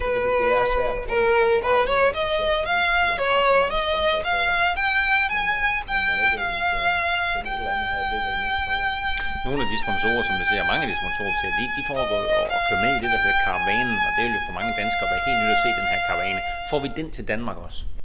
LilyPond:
\new Staff \with { instrumentName = "violin" } { \time 4/4 \tempo 4 = 113 b'2 ais'4 b'8 cis''8 | dis''4 f''4 cis''4 dis''4 | f''4 g''4 gis''4 g''4 | f''2 g''2~ |
g''2 ais''8 g''4.~ | g''8 gis''2 dis''4 f''8~ | f''8 g''4 gis''2 f''8~ | f''1 | }